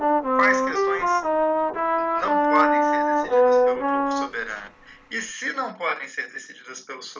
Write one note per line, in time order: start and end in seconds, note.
0.00 0.23 D4
0.23 0.73 C4
0.73 0.99 G4
1.01 1.23 F4
1.23 1.74 D#4
1.74 2.25 E4
2.25 3.27 D4
3.30 3.79 B3
3.79 4.30 C#4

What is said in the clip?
Quais questões não podem ser decididas pelo povo soberano? E se não podem ser decididas pelo